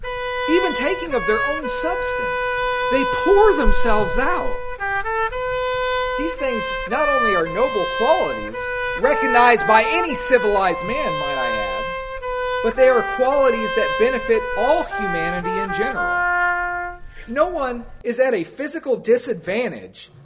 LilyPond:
\new Staff \with { instrumentName = "oboe" } { \time 4/4 \tempo 4 = 113 b'2 cis''4 b'4~ | b'1~ | b'4 g'8 a'8 b'2 | c''4 d''4 c''2 |
b'4 a'4 g'8 a'8 b'4 | c''2. b'4 | g'4 c''2 b'4 | g'4 a'8 g'8 f'2 | }